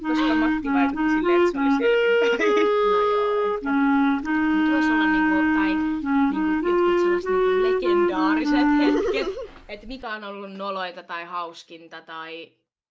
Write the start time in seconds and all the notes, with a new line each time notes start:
0.00 D#4
0.61 C#4
0.93 D#4
1.22 F4
1.52 C#4
1.79 A#4
2.39 G#4
3.61 C#4
4.22 D#4
6.01 C#4
6.31 D#4
6.61 F4
7.22 F#4
7.81 F4
8.11 D#4
8.41 D4